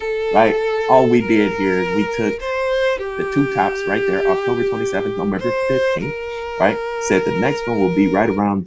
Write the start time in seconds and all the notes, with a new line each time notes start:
0.00 A4
1.19 A#4
2.40 C5
2.98 G4
5.39 C5
6.00 A#4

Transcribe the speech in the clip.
right? All we did here is we took the two tops right there, October 27th, November 15th, right? Said the next one will be right around